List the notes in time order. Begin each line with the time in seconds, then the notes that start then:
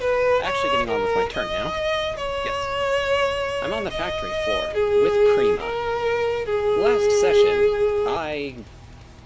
0.00 B4
0.44 C#5
0.86 A#4
1.33 D#5
2.16 C#5
3.90 D#5
4.73 G#4
5.60 A#4
6.45 G#4